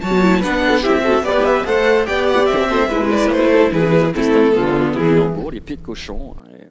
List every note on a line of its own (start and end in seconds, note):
0.00 0.43 F#3
0.00 0.22 F#4
0.00 0.39 C#5
0.00 0.41 A5
0.22 0.42 E4
0.39 0.84 B3
0.39 0.83 D4
0.39 0.60 B4
0.39 0.83 F#5
0.66 0.81 A4
0.81 1.22 C4
0.81 1.03 E4
0.81 1.02 G4
0.81 1.24 E5
1.03 1.23 F#4
1.03 1.24 A4
1.22 1.63 B3
1.22 1.65 G4
1.22 1.66 B4
1.22 1.44 D5
1.44 1.65 E5
1.65 2.07 A3
1.65 2.05 A4
1.65 2.06 C5
1.65 2.05 F#5
2.05 2.49 B3
2.05 2.67 G4
2.05 2.68 D5
2.05 2.26 G5
2.28 2.45 F#5
2.45 2.89 C4
2.45 3.07 E5
2.68 2.89 A4
2.68 2.89 C5
2.89 3.30 G#3
2.89 4.13 E4
2.89 3.50 B4
3.10 3.31 D5
3.30 3.71 A3
3.30 3.72 C5
3.50 3.70 A4
3.71 4.13 E3
3.71 4.14 G#4
3.71 4.13 B4
4.14 4.56 A3
4.14 4.51 C4
4.14 4.55 E4
4.14 4.97 A4
4.51 4.97 D3
4.51 5.34 B3
4.51 4.94 F4
4.94 5.40 E3
4.94 5.35 E4
4.94 5.38 G#4